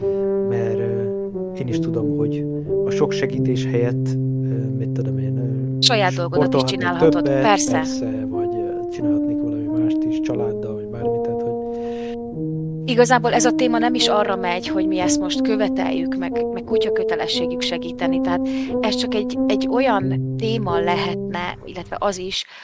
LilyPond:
\new Staff \with { instrumentName = "tuba" } { \time 4/4 \tempo 4 = 90 g2 fis8 e8 d4 | g4 c2.~ | c4. c'4 d'4 c'8~ | c'8 f'4 d'4 dis'4 gis8~ |
gis8 ais2 dis4. | dis'4 ais4 dis'8 d'8 c'4~ | c'8 ais8 a4 b4 c'4 | b4 c'4 c4 g4 | }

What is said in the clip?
mert én is tudom, hogy a sok segítés helyett mit tudom én, Saját dolgodat is csinálhatod. többet, Persze. persze, vagy csinálhatnék valami mást is, családdal, vagy bármit, tehát hogy Igazából ez a téma nem is arra megy, hogy mi ezt most követeljük, meg, meg kutya kötelességük segíteni. Tehát ez csak egy, egy olyan téma lehetne, illetve az is,